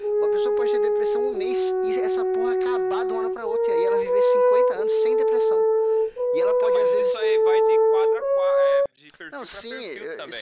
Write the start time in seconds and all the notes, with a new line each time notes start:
0.00 G#4
1.33 F#4
3.41 A#4
4.05 B4
4.75 A4
6.16 B4
7.18 A4
8.19 C#5